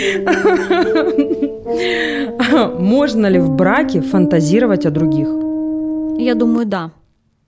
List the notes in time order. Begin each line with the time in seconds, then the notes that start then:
0.00 G3
0.81 A3
1.65 A#3
2.45 B3
3.30 C4
4.11 D4
4.95 D#4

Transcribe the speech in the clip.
Можно ли в браке фантазировать о других? Я думаю, да.